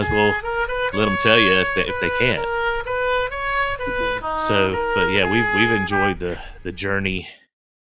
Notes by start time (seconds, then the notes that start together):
0.00 G#4
0.43 A#4
0.68 B4
0.91 C#5
1.87 B4
2.35 A#4
2.85 B4
3.30 C#5
3.79 B4
4.21 D#4
4.72 A#4
5.21 G#4
5.90 G4